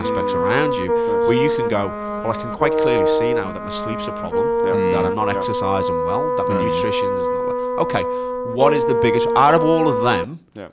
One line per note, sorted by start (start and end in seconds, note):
0.00 0.86 B3
0.86 1.71 A#3
1.71 2.56 G#3
2.58 3.43 D#3
3.43 4.29 G#3
4.31 5.16 A#3
5.17 8.58 B3
8.58 9.43 A#3
9.44 10.24 B3